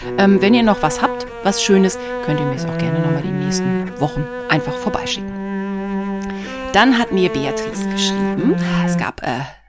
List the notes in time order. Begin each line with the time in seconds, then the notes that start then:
0.01 B2
0.63 B3
1.27 A#3
1.91 B3
2.56 E3
3.23 F#3
3.88 B3
5.14 G3
6.45 C4
6.77 A#3
7.08 A3
7.74 G3
8.37 F3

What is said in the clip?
Ähm, wenn ihr noch was habt, was Schönes, könnt ihr mir es auch gerne nochmal die nächsten Wochen einfach vorbeischicken. Dann hat mir Beatrice geschrieben, es gab äh,